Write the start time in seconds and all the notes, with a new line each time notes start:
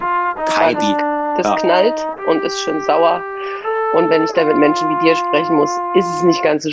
0.00 F4
0.37 D#4
0.72 D4
1.45 D#4
2.17 G4
3.63 A4
4.34 F4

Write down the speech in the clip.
Kalbi. Das, das ja. knallt und ist schön sauer. Und wenn ich da mit Menschen wie dir sprechen muss, ist es nicht ganz so